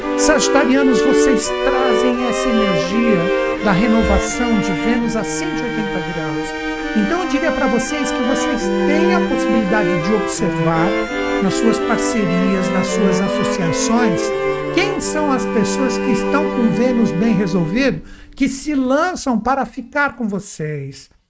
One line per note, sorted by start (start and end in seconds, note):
0.00 0.35 B3
0.00 0.36 D4
0.00 0.72 G4
0.00 0.73 B4
0.35 0.71 C#4
0.35 0.74 E4
0.72 1.43 D4
0.72 1.44 D4
0.72 1.43 F#4
0.72 1.42 A4
1.42 2.16 B3
1.42 2.12 F#4
1.42 1.78 B4
1.42 2.13 D5
1.78 2.14 A4
2.12 3.21 C4
2.12 2.84 G4
2.12 2.88 C5
2.12 2.50 D#5
2.50 2.86 D5
2.87 4.31 D#4
2.87 3.58 G4
2.87 3.58 C5
3.21 3.56 A#3
3.58 4.30 A3
3.58 4.29 C5
3.58 5.02 F5
4.30 5.01 A#3
4.30 5.01 D4
4.30 7.15 A#4
5.01 6.44 D#3
5.01 7.87 D#4
5.01 10.73 G5
6.44 6.79 D#4
6.81 7.15 D4
7.15 7.86 C4
7.15 7.87 C5
7.88 8.60 B3
7.88 8.22 D4
7.88 8.59 D5
8.22 8.58 D#4
8.58 9.29 G3
8.58 9.28 F4
8.58 9.29 B4
9.28 9.65 C4
9.28 9.63 E4
9.28 10.36 C5
9.66 10.01 D4
9.66 9.99 F4
9.99 10.36 E4
9.99 10.35 G4
10.36 10.73 E3
10.36 11.07 E4
10.36 10.71 B4
10.71 11.07 A3
10.71 11.07 C5
10.71 11.45 F5
11.07 11.43 B3
11.07 11.45 D4
11.07 12.13 G4
11.46 11.82 C4
11.46 11.78 E4
11.46 12.86 E5
11.78 12.17 B3
11.78 12.14 D4
12.13 12.53 A3
12.13 12.52 C4
12.13 13.20 C5
12.52 12.87 G3
12.52 12.88 B3
12.86 13.23 F#3
12.86 13.23 A3
12.86 13.57 D5
13.22 13.58 G#3
13.22 13.56 B3
13.22 13.93 B4
13.56 14.29 A3
13.56 13.92 C4
13.56 15.01 C5
13.93 14.30 E4
13.93 14.11 A4
14.14 14.67 G4
14.32 15.01 D3
14.32 17.89 D4
14.67 14.99 F#4
14.99 17.87 G3
14.99 17.85 G4
14.99 17.88 B4